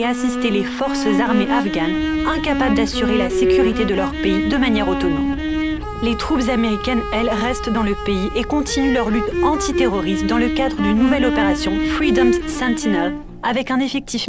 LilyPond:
\new Staff \with { instrumentName = "viola" } { \time 4/4 \tempo 4 = 145 b2 cis'4 b8 cis'8 | dis'2 cis'4 b4 | fis4 b8 cis'8 dis'4 cis'4~ | cis'4 dis'4 gis'2~ |
gis'1~ | gis'4 ais'4 gis'8 f'8 g'8 f'8 | dis'2 d'8 c'8 d'4 | dis'4 f'4 dis'16 d'16 dis'8 d'4 | }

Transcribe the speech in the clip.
et assister les forces armées afghanes incapables d'assurer la sécurité de leur pays de manière autonome. Les troupes américaines, elles, restent dans le pays et continuent leur lutte antiterroriste dans le cadre d'une nouvelle opération Freedom's Sentinel avec un effectif